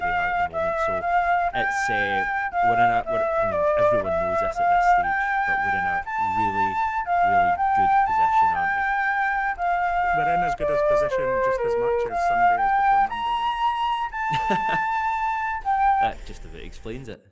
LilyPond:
\new Staff \with { instrumentName = "flute" } { \time 4/4 \tempo 4 = 119 f''4 e''4 f''4 g''4~ | g''4 f''4 e''4 d''4 | e''4 f''4 g''2 | a''2 f''4 g''4 |
a''4 g''2 f''4~ | f''4 d''4 c''4 ais'4 | f''4 g''4 ais''2 | a''2. g''4 | }